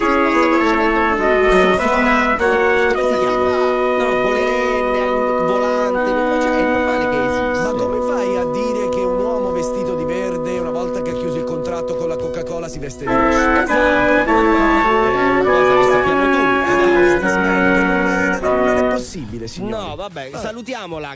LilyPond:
<<
  \new Staff \with { instrumentName = "trumpet" } { \time 4/4 \tempo 4 = 101 cis''2 dis''4 e''4 | fis''4 dis''2.~ | dis''2 fis''2~ | fis''4 dis''2.~ |
dis''1~ | dis''2 e''8 fis''8 gis''4 | a''2 gis''8 a''16 gis''4~ gis''16~ | gis''4 fis''2 dis''4 | }
  \new Staff \with { instrumentName = "trumpet" } { \time 4/4 gis'4 a'2 b'4 | cis''4 b'2.~ | b'1~ | b'1~ |
b'1~ | b'2 a'4 b'4 | cis''2 d''4 cis''4~ | cis''8 b'8 ais'2 fis'4 | }
  \new Staff \with { instrumentName = "viola" } { \time 4/4 e'2 fis'4 b4 | fis'1~ | fis'2 dis'2~ | dis'4 fis'2.~ |
fis'1~ | fis'2 e'4 d'4 | e'4 fis'2. | f'4 cis'2 b4 | }
  \new Staff \with { instrumentName = "bassoon" } { \time 4/4 cis'8 b8 a4 gis8 fis8 gis4 | ais4 b2.~ | b1~ | b1~ |
b1~ | b2 c'4 b4 | a8 gis8 a8 cis'8 b4 cis'4 | cis4 fis2 b,4 | }
>>